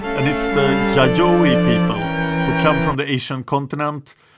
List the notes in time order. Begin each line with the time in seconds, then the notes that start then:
0.00 A3 C#4 A4 F5
0.50 G3
0.99 F3 D4 D5
1.93 E3 G5
2.00 C#4 A#4